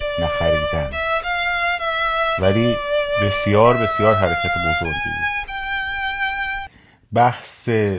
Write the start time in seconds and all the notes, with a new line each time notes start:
0.00 D5
0.92 E5
1.23 F5
1.79 E5
2.42 D5
3.64 E5
4.25 F5
4.84 G#5
5.47 G5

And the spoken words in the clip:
نخریدن. ولی بسیار بسیار حرکت بزرگی بود. بحث